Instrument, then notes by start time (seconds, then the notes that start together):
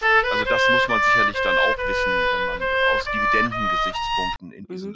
oboe
0.01 A4
0.23 B4
0.45 C5
0.88 D5
1.34 C5
1.77 B4
2.59 C5
3.05 D5
3.50 D#5
3.93 A#5